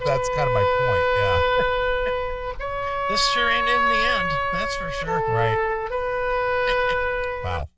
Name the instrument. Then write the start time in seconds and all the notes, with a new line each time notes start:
oboe
0.00 B4
2.59 C#5
5.06 A4
5.90 B4